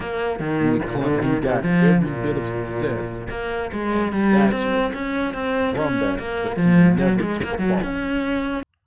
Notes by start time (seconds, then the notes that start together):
0.00 A#3
0.39 D#3
0.84 A#2
1.02 D3
1.22 D#3
1.45 C3
1.62 F3
2.04 A#2
3.30 A#3
3.72 G#3
4.12 G3
4.51 C4
4.93 C#4
5.34 C4
5.77 C#4
6.18 A#3
6.56 F3
6.98 F#3
7.20 G#3
7.43 A#3
7.58 F#3
7.83 C#4